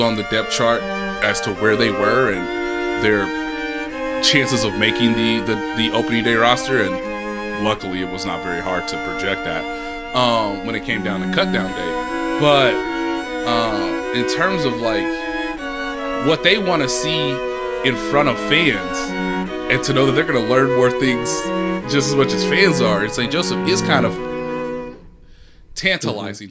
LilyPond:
<<
  \new Staff \with { instrumentName = "violin" } { \time 4/4 \tempo 4 = 77 f''4 g''4 dis''4 f''4 | g''4 gis''2 g''4~ | g''4 gis''4 f''2~ | f''2 fis''2~ |
fis''2. gis''4 | fis''8 e''8 dis''2 e''4 | fis''4 dis''4 b'4 cis''4 | b'2 ais'4 b'4 | }
  \new Staff \with { instrumentName = "violin" } { \time 4/4 d''2 c''4 ais'4~ | ais'4 c''4 ais'2 | c''2 ais'2~ | ais'2. b'4 |
ais'4 b'2. | cis''4 b'2. | cis''8 ais'8 fis'4. b'8 ais'4 | gis'2 fis'2 | }
  \new Staff \with { instrumentName = "viola" } { \time 4/4 ais'2 g'4 f'4 | dis'2 f'4 dis'4~ | dis'2 d'2~ | d'4 cis'2 dis'8 e'8 |
fis'8 e'8 dis'8 e'8 fis'8 dis'8 e'8 dis'8 | cis'4 fis'2 e'8 dis'8 | cis'4 dis'8 e'8 fis'4. e'8 | dis'4 cis'2 b4 | }
  \new Staff \with { instrumentName = "cello" } { \time 4/4 ais8 a8 g8 ais8 c'4 d'4 | dis'8 d'8 c'4 d'4 dis'4 | c'4 gis4 ais2~ | ais2 fis4 b8 cis'8 |
dis'8 cis'8 b8 cis'8 dis'8 b8 e'4 | ais4 b4. ais8 gis4 | ais8 fis8 b8 cis'8 dis'8 b8 dis8 fis8 | gis8 fis8 f8 cis8 fis8 f8 dis4 | }
>>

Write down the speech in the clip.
on the depth chart as to where they were and their chances of making the the the opening day roster. And luckily, it was not very hard to project that um, when it came down to cut down day. But uh in terms of like what they want to see in front of fans and to know that they're going to learn more things just as much as fans are in St. Joseph is kind of tantalizing